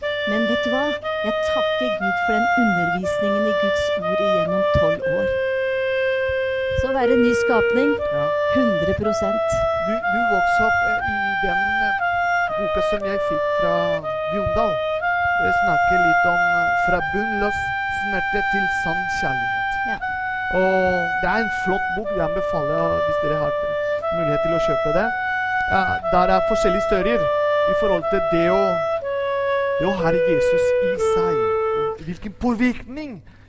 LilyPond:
\new Staff \with { instrumentName = "clarinet" } { \time 4/4 \tempo 4 = 60 d''4 dis''4 f''4 d''4 | dis''8 d''8 c''2 ais'4 | d''4 e''4 f''4 g''4 | f''8 dis''8 d''4 dis''4 f''4~ |
f''4 g''2. | fis''2 d''2 | e''4 fis''4 e''4 d''4 | e''4 cis''4 b'4 a'4 | }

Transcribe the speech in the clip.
Men vet du hva? Jeg takker Gud for den undervisningen i Guds ord igjennom tolv år. Så å være en ny skapning Ja. 100 Du, du vokste opp eh, i den eh, boka som jeg fikk fra Viondal. Det snakker litt om eh, 'fra bunnløs smerte til sann kjærlighet'. Ja. Og Det er en flott bok. Jeg anbefaler hvis dere har eh, mulighet til å kjøpe det. Ja, der er forskjellige størrer i forhold til det å, det å ha Jesus i seg. Og hvilken påvirkning